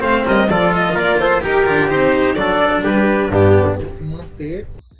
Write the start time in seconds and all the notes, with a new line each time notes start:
0.00 A3 C4 C5 F5
0.25 G3 A#4 D#5
0.50 F3 F4 A4 D5
0.74 D#5
0.94 A#3 A#4 D5
1.19 A4 C5
1.41 D#4 G4 A#4
1.65 D4 F4
1.88 C4 D#4 C5
2.35 F#3 D4 A4 D5
2.83 G3 G4 B4
3.29 G2 B3 D4 G4